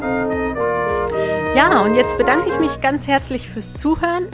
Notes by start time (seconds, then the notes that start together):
0.00 C4 D#4 A4 F5
0.29 D#5
0.54 A#3 F4 A#4 D5
0.83 G#3
1.11 G3 D#4 D#5
1.36 D#3
1.65 G#3 G#4 C5
1.90 A#3
2.20 C#4 F4 A#4
2.47 A#3 C#4 C5
2.65 C#5